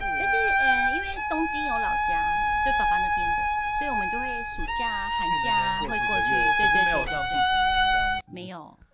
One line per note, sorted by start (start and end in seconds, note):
0.00 1.16 G5
1.16 4.67 G#5
4.67 5.85 A#5
5.88 7.06 G#5
7.06 8.21 F#5